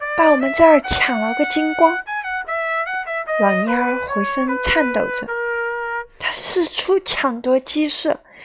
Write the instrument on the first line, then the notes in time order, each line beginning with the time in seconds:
trumpet
0.00 D5
0.40 E5
0.83 F#5
2.06 G#5
2.23 F#5
2.47 E5
2.85 F#5
3.06 E5
3.26 D#5
3.67 B4
4.08 C#5
4.47 B4
5.27 A#4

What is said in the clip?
把我们这儿抢了个精光，老蔫儿回身颤抖着：“他四处抢夺鸡舍、